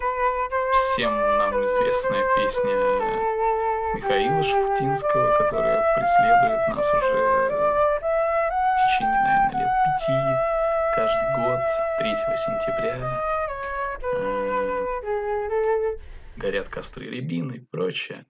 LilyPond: \new Staff \with { instrumentName = "flute" } { \time 4/4 \tempo 4 = 120 b'4 c''4 d''4 b'4 | c''4 b'4 a'2 | g'2 d''4 e''4 | f''4 e''8 d''8 c''4 d''4 |
e''4 fis''4 g''4 fis''4 | e''1~ | e''2 dis''4 cis''4 | b'2 gis'4 a'4 | }